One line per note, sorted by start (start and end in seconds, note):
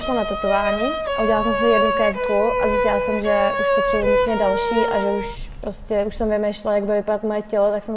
0.00 1.07 D#5
1.07 2.14 C#5
2.14 3.21 B4
3.24 4.02 C#5
4.02 4.28 B4
4.28 5.35 A#4